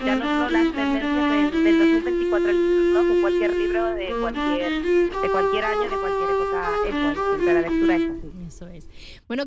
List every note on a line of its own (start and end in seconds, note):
0.00 0.21 C4
0.21 0.47 D4
0.49 0.73 E4
0.73 0.99 C#4
1.00 1.52 D4
1.52 2.01 E4
2.01 4.06 F4
4.08 4.34 A#3
4.34 4.60 D4
4.60 4.83 D#4
4.83 5.09 F4
5.13 5.62 G4
5.62 5.88 G#4
5.89 6.63 G4
6.63 6.88 G#4
6.91 7.15 D4
7.15 7.39 G4
7.39 7.65 F4
7.68 8.19 E4